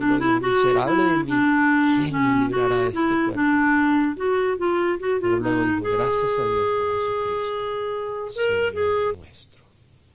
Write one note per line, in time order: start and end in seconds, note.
0.00 0.19 D4
0.19 0.40 E4
0.40 0.82 F#4
0.83 1.25 E4
1.27 2.09 D4
2.09 2.49 C#4
2.49 2.91 F#4
2.92 3.33 E4
3.33 4.16 D4
4.16 4.57 F#4
4.57 4.99 F4
4.99 5.20 F#4
5.20 5.40 F4
5.40 5.81 D#4
5.81 8.31 G#4
8.35 8.73 A#4
8.73 9.15 G#4